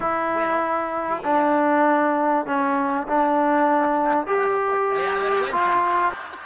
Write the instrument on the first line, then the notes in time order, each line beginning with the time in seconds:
trombone
0.00 E4
1.23 D4
2.45 C#4
3.08 D4
4.26 G4
5.52 F4